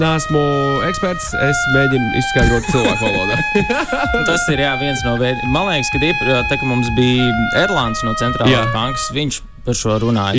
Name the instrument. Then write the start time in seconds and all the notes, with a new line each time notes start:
oboe
0.00 D#5
1.31 F5
1.94 G5
2.62 G#5
3.87 F5
4.54 G5
5.21 G#5
7.17 F5
7.84 D#5
8.44 C#5
8.80 D#5